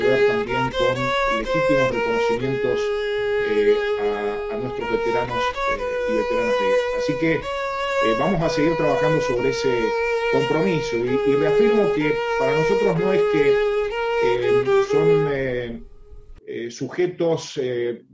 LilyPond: \new Staff \with { instrumentName = "violin" } { \time 4/4 \tempo 4 = 125 gis'4 ais'8 c''8 cis''4 c''4 | ais'4 gis'2.~ | gis'2 ais'4 b'8 cis''8 | b'2.~ b'8 cis''8~ |
cis''4. b'2 ais'8~ | ais'2. gis'4~ | gis'4 ais'2 gis'4~ | gis'4 ais'4 gis'8 g'8 gis'4 | }